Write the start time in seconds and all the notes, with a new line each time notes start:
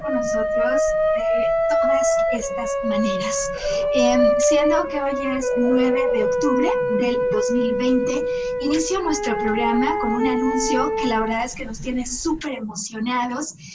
0.00 D#5
1.17 E5
2.39 C#5
3.62 D5
4.82 C#5
5.41 B4
8.99 G#4
10.18 A4